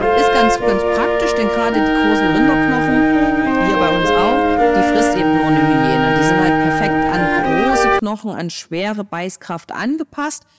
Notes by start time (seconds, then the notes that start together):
0.00 A3 F4 C5 F5
0.59 A#3 A#4 D5
1.71 D#4 G5
2.28 D#3
2.85 D#4
3.14 D4
3.44 C4 C5
3.72 A#3
4.02 G#3 F5
4.57 A#3 D4 A#4
5.14 D#3 D#4 G5
6.87 D#4
7.14 D4 F4
7.43 C4 G4 D#5
7.72 A#3 D5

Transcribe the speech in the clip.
Ist ganz, ganz praktisch, denn gerade die großen Rinderknochen, hier bei uns auch, die frisst eben nur eine Hyäne. Die sind halt perfekt an große Knochen, an schwere Beißkraft angepasst.